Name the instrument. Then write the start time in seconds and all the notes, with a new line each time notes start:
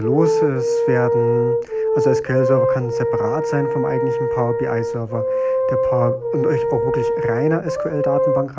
horn
0.00 A4
0.52 A#4
1.68 A4
2.25 C5
2.80 A#4
5.08 C5
6.21 A#4
7.65 C5
7.75 D5
7.90 C5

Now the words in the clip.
los. Es werden, also SQL-Server kann separat sein vom eigentlichen Power BI-Server, der Power und euch auch wirklich reiner SQL-Datenbank